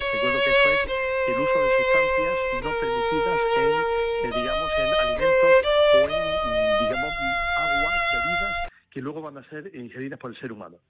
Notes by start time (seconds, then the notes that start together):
0.00 C#5
0.87 C5
2.61 A#4
4.31 D#5
5.19 C5
5.63 D5
6.09 D#5
6.92 F5